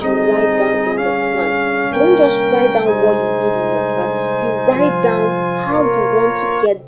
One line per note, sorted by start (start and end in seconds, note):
0.00 0.96 C4
0.00 0.95 D#4
0.00 1.91 G#4
0.00 0.97 D#5
0.96 2.86 C#4
0.96 1.91 C#4
0.96 1.92 F5
1.91 2.87 A#3
1.91 2.85 A#4
1.91 2.86 G5
2.85 4.74 G#3
2.85 4.76 D#4
2.85 5.69 C5
2.85 5.72 G#5
4.74 5.69 F3
4.74 6.66 F4
5.69 6.66 A#3
5.69 6.64 A#4
5.69 6.66 C#5